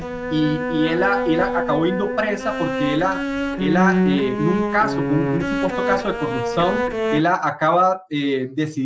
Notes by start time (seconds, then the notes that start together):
0.00 B3
2.39 C4
3.02 C#4
3.57 F#3
4.20 G#3
4.82 C#3
5.40 C#4
5.70 B3
5.99 A#3
6.62 B3
6.91 A3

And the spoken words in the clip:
e, e ela, ela acabou indo presa porque ela, ela eh, num caso, com um suposto caso de corrupção, ela acaba eh,